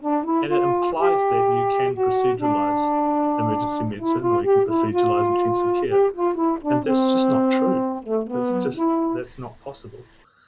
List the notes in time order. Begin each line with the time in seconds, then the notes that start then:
0.00 D4
0.24 E4
0.45 F4
0.97 G4
1.92 F#4
2.36 D4
3.98 E4
4.19 F4
4.43 G4
4.66 E4
4.90 F4
5.87 G4
6.13 F4
6.34 E4
6.61 D4
6.83 C4
8.02 A3
8.26 B3
8.74 E4